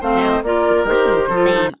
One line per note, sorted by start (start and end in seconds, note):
0.00 0.42 A3
0.00 0.44 C4
0.00 0.43 C5
0.00 0.21 F5
0.21 0.42 D#5
0.42 0.85 A#3
0.42 0.87 F4
0.42 1.29 A#4
0.42 0.86 D5
0.85 1.28 D#3
0.85 1.30 G4
0.85 1.70 C5
1.29 1.70 F3
1.29 1.52 F4
1.29 1.70 A4
1.52 1.70 D#4